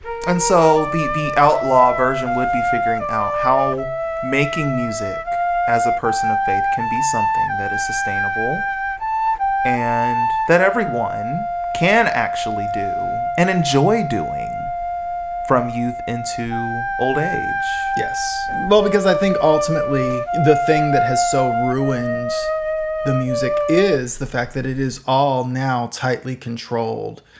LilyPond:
\new Staff \with { instrumentName = "flute" } { \time 4/4 \tempo 4 = 80 ais'4 d''4 e''4 f''4 | d''4 e''2 f''4 | g''4 a''4 g''2 | a''8 g''8 a''4 f''2~ |
f''1~ | f''2 g''2~ | g''4 d''2 f''4~ | f''4 dis''2 d''4 | }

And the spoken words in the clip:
And so the the outlaw version would be figuring out how making music as a person of faith can be something that is sustainable and that everyone can actually do and enjoy doing from youth into old age. Yes. Well, because I think ultimately the thing that has so ruined the music is the fact that it is all now tightly controlled